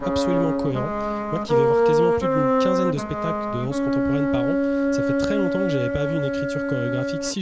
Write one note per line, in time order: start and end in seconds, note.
0.00 0.73 C#3
0.73 1.46 G#3
1.48 2.20 A#3
2.20 2.93 C4
2.96 3.68 G#3
3.68 7.34 C#4